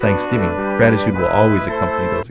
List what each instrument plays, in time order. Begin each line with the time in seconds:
0.00 bassoon B3, trombone D4, trumpet F#4, violin B4
0.31 bassoon A3
0.54 bassoon G3, trumpet G4
1.12 bassoon G#3, trombone E4, trumpet B4
1.67 bassoon A3, trumpet A4, violin C5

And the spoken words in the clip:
thanksgiving. Gratitude will always accompany those